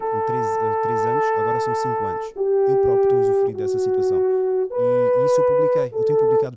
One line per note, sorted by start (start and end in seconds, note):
0.00 2.33 A4
2.35 3.53 G4
3.53 4.70 F#4
4.70 5.88 B4
5.91 6.47 A4